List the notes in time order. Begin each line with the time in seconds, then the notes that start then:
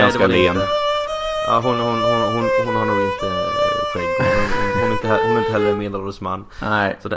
0.00 A#4
0.31 C5
0.54 D5
1.07 D#5
1.62 D5
2.41 C5
2.65 B4
3.18 D5
3.96 C5
4.49 B4
5.03 A4
5.56 G#4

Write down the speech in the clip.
ganska det var det len. inte Ja, hon, hon, hon, hon, har nog inte skägg. Hon, är, inte, hon är inte heller en medelålders man. Nej.